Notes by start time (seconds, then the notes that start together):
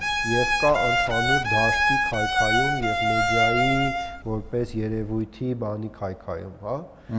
0.00 G#5
0.74 F5
1.10 F#5
1.44 G#5
2.12 F#5
2.82 F5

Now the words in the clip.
եւ կա ընդհանուր դաշտի քայքայում եւ մեդիայի որպես երևույթի բանի քայքայում, հա։